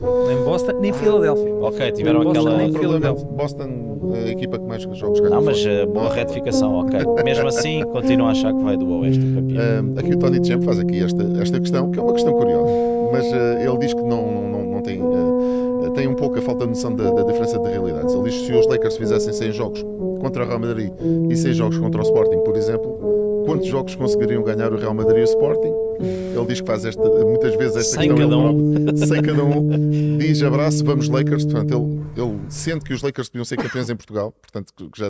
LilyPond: \new Staff \with { instrumentName = "tuba" } { \time 4/4 \tempo 4 = 60 b4 gis4 dis4 cis4 | fis4 gis4 cis'8 c'8 ais4 | c'4 c4 f2 | ais2. b4~ |
b4 ais4 b8 a8 gis4 | fis4 e4 a4 gis8 fis8 | gis4 a4 fis4 a4 | d1 | }